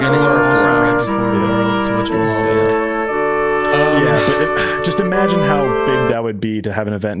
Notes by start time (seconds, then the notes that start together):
0.00 A#3 D4 F4 D5
1.03 G3 E4 A#4
2.07 A3 A4 C#5
3.06 D3 F#4 D5
5.11 G3 G4 B4
5.62 A3 C5